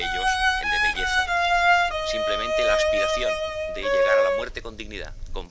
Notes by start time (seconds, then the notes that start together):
0.00 F#5
0.63 G#5
0.95 F#5
1.27 F5
1.90 D#5
3.82 C#5